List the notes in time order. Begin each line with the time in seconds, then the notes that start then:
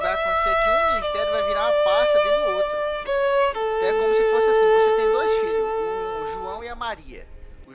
0.00 E5
1.01 D5
3.06 C#5
3.53 A4